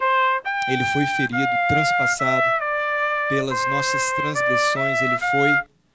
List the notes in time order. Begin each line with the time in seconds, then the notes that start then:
0.00 C5
0.44 G5
1.32 F5
2.18 E5
2.60 D5
3.50 C5
4.34 D5
4.76 E5
5.21 F5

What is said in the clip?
Ele foi ferido, transpassado, pelas nossas transgressões, ele foi